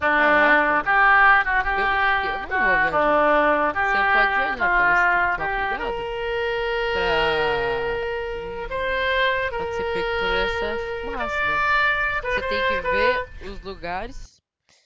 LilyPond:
\new Staff \with { instrumentName = "oboe" } { \time 4/4 \tempo 4 = 145 d'2 g'4. fis'8 | g'2 fis'4 d'4~ | d'4 g'2 f'4~ | f'4 g'4 ais'2~ |
ais'1~ | ais'4 c''2 ais'4~ | ais'2. d''4~ | d''4. b'8 c''4 b'4 | }